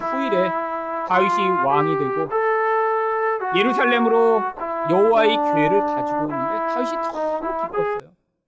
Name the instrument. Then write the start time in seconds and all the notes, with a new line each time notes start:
trombone
0.00 E4
1.11 F4
1.70 G4
2.30 A4
3.40 F#4
4.60 E4
5.14 D4
6.29 E4
7.14 D#4
7.41 E4
7.73 G#4